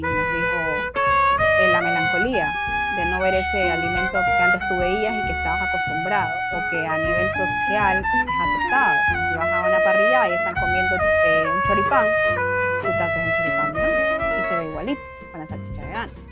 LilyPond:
\new Staff \with { instrumentName = "trumpet" } { \time 4/4 \tempo 4 = 131 b'2 cis''4 dis''4 | fis''4 gis''2 fis''4~ | fis''4 f''4 fis''2~ | fis''2. dis''4 |
gis''4. a''8 b''8. ais''16 gis''4 | fis''8 e''8 dis''4. e''8 fis''4 | dis''4 cis''4 dis''4 b'4 | e''2 dis''4 e''4 | }